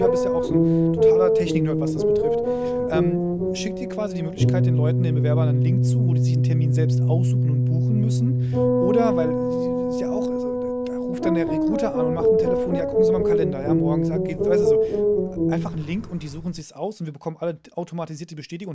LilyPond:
\new Staff \with { instrumentName = "tuba" } { \time 4/4 \tempo 4 = 123 b4 e4 a4 dis4 | gis8 ais8 b4 f4 fis4~ | fis4 b,2.~ | b,1~ |
b,4. b2~ b8~ | b2. e'8 dis'8 | cis'8 b8 a8 b8 cis'8 a8 gis8 fis8 | e4 fis8 gis8 a8 gis8 fis8 e8 | }